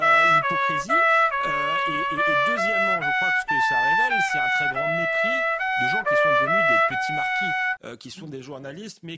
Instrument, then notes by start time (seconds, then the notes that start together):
trumpet
0.00 E5
0.42 C#5
0.88 E5
1.30 C#5
2.16 D5
2.56 E5
3.00 F#5
3.47 A5
4.10 G5
4.29 F#5
4.74 E5
5.59 F#5
6.05 D5
6.46 E5
6.90 F#5